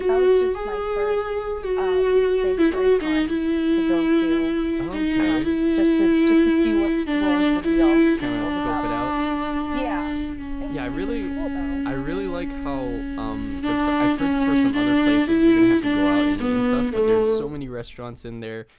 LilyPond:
\new Staff \with { instrumentName = "viola" } { \time 4/4 \tempo 4 = 110 fis'4 gis'2 fis'4~ | fis'8. e'16 fis'8 dis'8 e'2~ | e'4 dis'4 e'2~ | e'4 d'4 e'4 d'4~ |
d'2. cis'4~ | cis'1~ | cis'4 d'4 cis'4 d'4 | e'4 d'4 b4 a4 | }